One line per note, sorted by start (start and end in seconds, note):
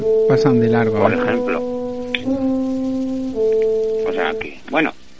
0.00 1.11 A3
1.12 2.23 B3
2.25 3.33 C4
3.33 4.44 A3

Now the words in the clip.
Pasan de largo. Por ejemplo. O sea que, bueno.